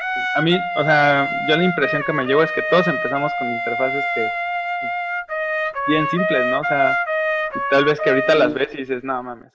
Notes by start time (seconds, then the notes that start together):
0.00 F#5
0.50 F5
1.81 D#5
2.00 C#5
2.25 D#5
3.14 F5
5.28 D#5
5.74 C#5
6.16 D#5
6.62 F5
7.06 D#5
7.51 C#5
7.98 D#5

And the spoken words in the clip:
a mí, o sea, yo la impresión que me llevo es que todos empezamos con interfaces que, pues, bien simples, ¿no? O sea, y tal vez que ahorita las ves y dices, no mames.